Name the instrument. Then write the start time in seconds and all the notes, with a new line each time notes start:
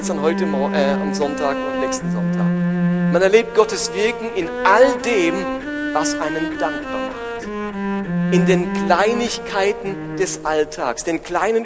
cello
0.00 G3
1.23 C4
2.01 F3
3.20 A#3
4.43 B3
5.00 C4
5.63 D4
6.22 D#4
6.55 D4
6.83 C4
7.11 A#3
7.44 G#3
7.73 G3
8.06 F3
8.62 G3
8.97 G#3
9.28 A#3
9.84 D#3